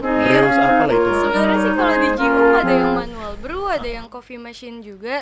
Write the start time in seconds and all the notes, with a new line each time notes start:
0.00 C4 D#4 G#4 D#5
0.45 C#4 F5
0.65 C4 D#4
0.87 A#3 F4 A#4 C#5
1.10 G#3
1.31 G3 D#4 D#5
1.54 C#5
1.75 G#3 G#4 C5
2.17 A#3 C#4 F4 A#4
2.59 F3 C4 G#4